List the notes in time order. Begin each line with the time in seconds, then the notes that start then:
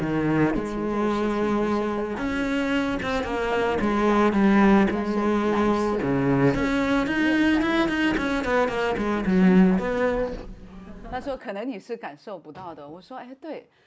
0.00 D#3
0.54 G#3
2.17 C#4
3.02 C4
3.23 A#3
3.80 G#3
4.32 G3
4.90 G#3
6.02 C#3
6.54 C#4
7.07 D#4
7.61 E4
7.88 D#4
8.17 C#4
8.44 B3
8.68 A#3
8.97 G#3
9.26 F#3
9.78 B3